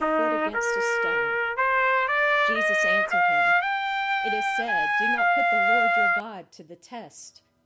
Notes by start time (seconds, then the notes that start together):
0.00 D#4
0.53 A#4
1.57 C5
2.07 D5
2.55 D#5
3.11 F5
3.61 G5
4.66 G#5
5.17 F5